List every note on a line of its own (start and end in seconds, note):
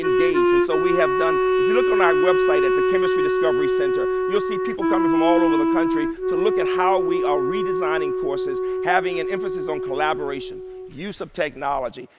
0.00 0.32 F#4
0.32 0.66 F4
0.68 4.77 F#4
4.78 6.13 E4
6.13 10.91 F#4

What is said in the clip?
engaged. And so we have done, if you look on our website at the Chemistry Discovery Center, you'll see people coming from all over the country to look at how we are redesigning courses, having an emphasis on collaboration use of technology,